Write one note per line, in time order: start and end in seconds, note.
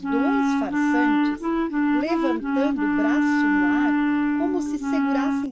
0.00 0.68 C#4
0.68 1.36 D4
1.39 1.69 E4
1.69 2.03 D4
2.05 2.39 E4
2.39 2.73 C#4
2.74 4.78 D4
4.78 5.46 C#4